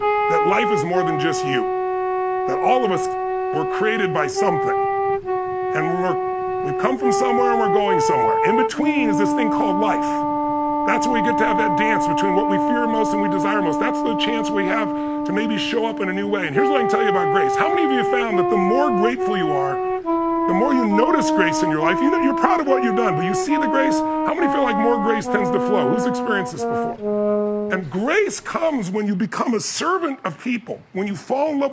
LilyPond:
\new Staff \with { instrumentName = "saxophone" } { \time 4/4 \tempo 4 = 69 gis'4 fis'2.~ | fis'4 g'4 fis'2 | g'4 a'4 d'2~ | d'1~ |
d'2. g'4~ | g'4 f'4 fis'4 e'4 | dis'4 e'4 fis'4 dis'4 | cis'4 b4. ais8 gis4 | }